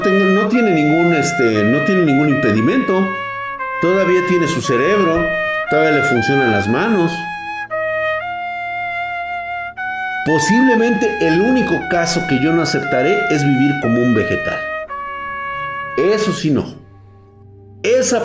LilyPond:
\new Staff \with { instrumentName = "trumpet" } { \time 4/4 \tempo 4 = 117 dis''4 f''2 dis''4 | f''8 dis''8 cis''2 c''4~ | c''4 cis''4 dis''4 f''4 | g''4 gis''2 dis''4 |
f''2. fis''4 | a''4 gis''2 fis''4~ | fis''4 f''4 fis''4 dis''4~ | dis''4 cis''2. | }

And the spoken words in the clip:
tengo, no tiene ningún, este, no tiene ningún impedimento todavía tiene su cerebro, todavía le funcionan las manos. Posiblemente el único caso que yo no aceptaré es vivir como un vegetal. Eso sí no. Esa